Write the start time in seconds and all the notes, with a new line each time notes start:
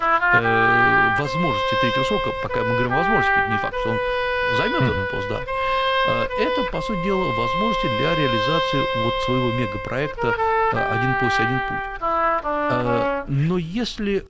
0.00 E4
0.19 F4
0.43 G4
1.24 C5
2.49 B4
2.89 G4
3.72 B4
5.46 C5
6.29 B4
6.73 C5
10.17 A#4
10.37 A4
10.75 G4
12.00 E4
12.42 D4
12.83 C#4